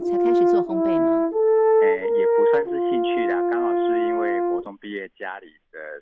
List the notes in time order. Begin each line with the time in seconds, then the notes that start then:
0.00 F4
0.66 E4
1.31 A4
2.01 A#4
2.65 F4